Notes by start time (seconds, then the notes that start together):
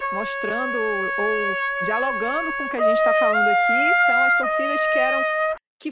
0.00 C#5
2.78 D#5
3.33 F5
4.42 D#5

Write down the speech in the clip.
Mostrando ou dialogando com o que a gente está falando aqui. Então, as torcidas que eram que